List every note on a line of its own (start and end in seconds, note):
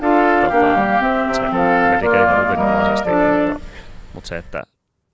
0.00 0.51 D4
0.00 0.52 F4
0.00 0.48 A4
0.00 1.02 F5
0.48 0.74 A#3
0.48 0.76 D4
0.48 1.50 G4
0.74 1.00 G3
0.74 0.99 A#3
0.99 2.01 C4
0.99 1.25 C4
0.99 1.52 E5
1.26 1.51 C3
1.51 2.00 F3
1.51 2.03 A4
1.51 2.01 F5
2.00 2.26 A#3
2.00 3.07 A#3
2.00 2.54 F4
2.00 2.52 D5
2.29 2.54 G#3
2.54 3.04 G3
2.54 3.06 A#4
2.54 3.03 D#5
3.03 3.55 F3
3.03 3.58 D4
3.03 3.56 A4
3.03 3.53 D5